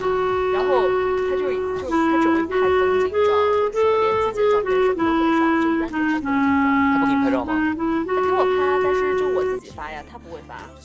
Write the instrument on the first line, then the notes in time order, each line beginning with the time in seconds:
clarinet
0.00 F#4
1.88 E4
2.47 F#4
3.10 G#4
3.72 A4
4.34 G#4
4.63 F#4
4.95 E4
5.88 D#4
6.21 C#4
7.43 D#4
7.75 E4
8.05 F#4